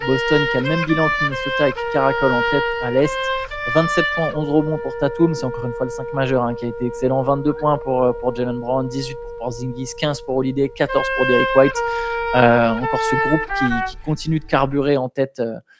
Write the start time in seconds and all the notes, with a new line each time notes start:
0.00 A#4
0.64 C5
0.88 D5
1.31 C5
1.75 A#4
3.03 C5
3.50 D5
4.33 A#4
10.87 C5
11.74 A#4
12.81 A4
13.48 G4
13.69 F#4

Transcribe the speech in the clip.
Boston qui a le même bilan que Minnesota et qui caracole en tête à l'Est. 27 points, 11 rebonds pour Tatum, c'est encore une fois le 5 majeur hein, qui a été excellent. 22 points pour, euh, pour Jalen Brown, 18 pour Porzingis, 15 pour Holiday, 14 pour Derek White. Euh, encore ce groupe qui, qui, continue de carburer en tête,